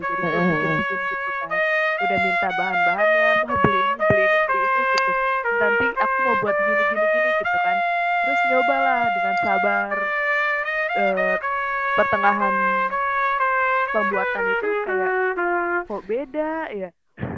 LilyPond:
\new Staff \with { instrumentName = "trumpet" } { \time 4/4 \tempo 4 = 121 cis''2. dis''4 | f''4 fis''8 f''8 dis''4 cis''4 | dis''4 c''2 ais'4 | c''4 d''4 dis''4 f''4~ |
f''1 | d''4. dis''8 f''8 dis''8 cis''4~ | cis''4 c''4 cis''4 c''4 | cis''8 b'8 ais'8 gis'8 fis'4 f'4 | }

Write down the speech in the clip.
Jadi gue mm. bikin-bikin gitu kan. Udah minta bahan-bahannya, mah beli ini, beli ini, beli ini gitu. Nanti aku mau buat gini, gini, gini gitu kan. Terus nyobalah dengan sabar, uh, pertengahan pembuatan itu kayak kok beda? Ya